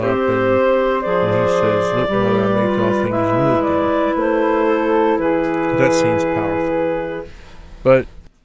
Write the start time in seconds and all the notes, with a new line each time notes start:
0.00 C4 G4 C5
1.01 F3 G#4 D5
2.08 G3 G4 B4
2.60 F4
3.08 G#3 E4 E5
3.62 D5
4.16 A3 C5
4.67 A4
5.18 E3 G#4 B4